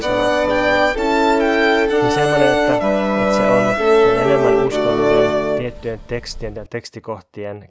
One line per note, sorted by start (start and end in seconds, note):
0.00 0.94 B3
0.00 0.94 D4
0.00 0.93 D5
0.00 0.47 F#5
0.49 0.96 G5
0.93 1.89 C#4
0.93 1.88 E4
0.93 2.81 A4
0.93 1.40 A5
1.40 1.87 G5
1.88 3.75 D4
1.88 2.81 D4
1.88 2.79 F#5
2.79 3.74 G3
2.79 3.76 B4
2.79 4.67 E5
3.77 4.68 A3
3.77 4.70 C#4
3.77 4.23 A4
4.23 4.70 G4
4.68 5.62 D3
4.68 5.64 A3
4.68 5.66 F#4
4.68 5.63 D5